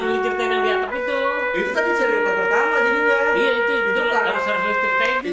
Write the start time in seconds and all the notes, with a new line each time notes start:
0.00 F#4
0.90 B4
1.75 A#4
4.34 C5